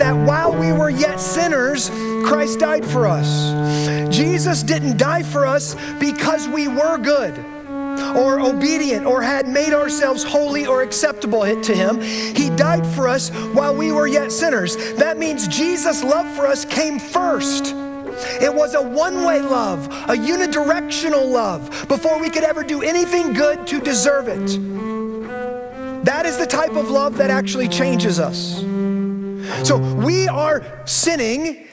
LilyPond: \new Staff \with { instrumentName = "double bass" } { \time 4/4 \tempo 4 = 63 d8 e8 fis4 a4 d4~ | d2 d'2 | cis'2 d'4 gis4 | a4 e4 a2 |
d'2 cis'4 b4 | cis'4 d'2 e'4 | f'4 b8 g8 a8 b8 c'8 b8 | a8 g8 f4 g4 c4 | }